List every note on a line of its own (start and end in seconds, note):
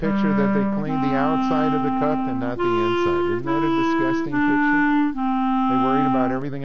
0.01 0.86 G3
0.86 2.56 C4
2.56 3.41 F4
3.43 4.29 E4
4.29 5.13 D4
5.13 6.42 C4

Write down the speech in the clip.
picture that they cleaned the outside of the cup and not the inside. Isn't that a disgusting picture? They worried about everything